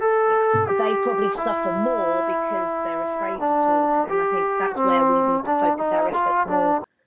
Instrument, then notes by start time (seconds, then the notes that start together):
trombone
0.00 A4
0.67 G4
1.37 E4
3.39 D4
4.08 G4
4.75 C4
5.45 D4
5.77 D#4
6.13 F4
6.47 D4